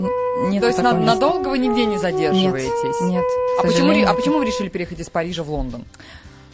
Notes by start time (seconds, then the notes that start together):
0.00 B4
0.54 F#4
1.58 G#4
2.05 F#4
2.62 A#4
3.12 B4